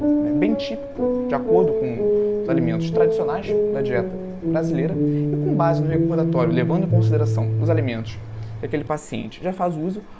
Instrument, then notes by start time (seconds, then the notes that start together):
tuba
0.00 D4
0.47 C#4
0.98 B3
1.45 A3
1.97 G#3
2.46 E3
2.92 A3
3.46 G#3
3.93 F#3
4.42 E3
4.91 D3
5.91 E3
6.89 A2